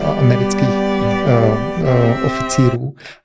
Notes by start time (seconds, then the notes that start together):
0.00 G3 B3 G4 D5
1.84 C4 E5